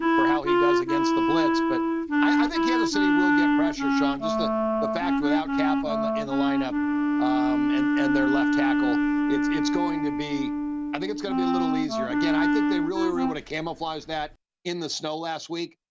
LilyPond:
\new Staff \with { instrumentName = "clarinet" } { \time 4/4 \tempo 4 = 144 e'4 f'4 e'2~ | e'4 d'4 e'4 d'4~ | d'4 cis'4 a2 | cis'8 d'8 cis'4 a4 cis'4 |
d'1~ | d'1~ | d'2. c'4~ | c'8 a8 d'2 e'8 c'8 | }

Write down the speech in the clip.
for how he does against the blitz, but I, I think Kansas City will get pressure, Sean. Just the, the fact without Cappa in the, in the lineup um, and and their left tackle, it's it's going to be. I think it's going to be a little easier. Again, I think they really were able to camouflage that in the snow last week.